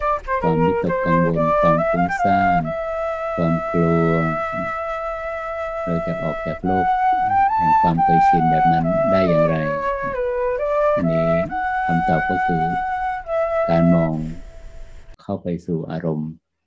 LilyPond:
\new Staff \with { instrumentName = "flute" } { \time 4/4 \tempo 4 = 136 d''8 c''8 ais'4 c''4 d''4 | e''8 f''16 g''16 f''4 e''2~ | e''1~ | e''2. fis''4~ |
fis''8 g''8 a''4 g''4 fis''4 | e''4 d''8 cis''4. b'4 | d''4 e''4 fis''2~ | fis''2 e''2 | }